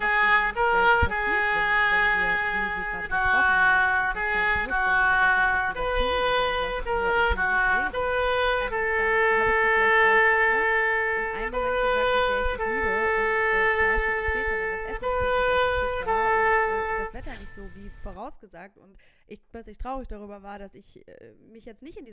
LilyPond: \new Staff \with { instrumentName = "oboe" } { \time 4/4 \tempo 4 = 112 gis'4 ais'4 gis'2~ | gis'4.~ gis'16 fis'2 gis'16~ | gis'8. fis'2 b'4~ b'16~ | b'8. ais'4 fis'4 b'4~ b'16~ |
b'16 a'2.~ a'8.~ | a'4. b'2 a'8~ | a'1 | b'2 a'2 | }